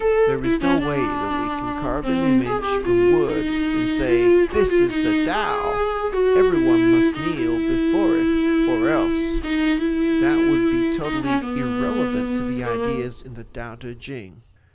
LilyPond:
\new Staff \with { instrumentName = "viola" } { \time 4/4 \tempo 4 = 147 a'4 e'8 cis'8 d'2~ | d'4 c'4 gis'8 g'8 f'4 | dis'2 f'4 fis'8 f'8 | dis'4 gis'2 fis'4 |
e'4. dis'8 e'2~ | e'2. dis'4 | e'2. dis'8 cis'8 | b2. ais4 | }